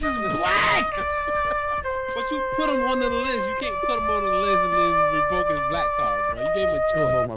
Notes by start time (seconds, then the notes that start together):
0.01 D#5
0.91 D5
1.83 C5
3.62 D5
6.36 D#5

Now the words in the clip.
is black. but you put him on the list. You can't put him on the list and then revoke his black card, bro. You gave him a choice. Revoke my